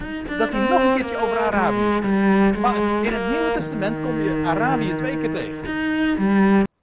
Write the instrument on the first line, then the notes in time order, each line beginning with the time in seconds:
cello
0.00 D#4
0.28 D4
0.52 C4
1.01 A#3
1.53 G#3
2.02 G3
2.54 G#3
3.11 A#3
3.59 D#3
5.65 D#4
6.18 G3